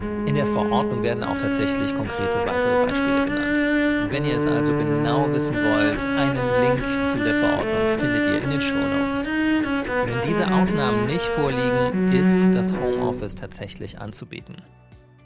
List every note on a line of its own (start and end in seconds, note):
0.01 1.22 G#3
1.22 2.05 C#4
2.06 2.48 A#3
2.48 2.89 B3
2.89 3.27 C#4
3.27 4.09 D4
4.11 5.53 D3
5.53 5.94 D4
5.96 6.35 C#4
6.35 6.76 B3
6.79 7.17 C#4
7.17 7.58 D4
7.61 7.98 A3
7.98 8.39 D4
8.44 9.25 C#4
9.25 9.64 D#4
9.64 9.84 C#4
9.87 10.08 B3
10.09 10.27 A#3
10.27 10.46 G#3
10.46 10.66 F#3
10.69 11.09 G#3
11.09 11.50 A#3
11.50 11.92 B3
11.92 12.74 F#3
12.77 13.18 B2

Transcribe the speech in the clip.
In der Verordnung werden auch tatsächlich konkrete weitere Beispiele genannt. Wenn ihr es also genau wissen wollt, einen Link zu der Verordnung findet ihr in den Show Notes. Wenn diese Ausnahmen nicht vorliegen, ist das Homeoffice tatsächlich anzubieten.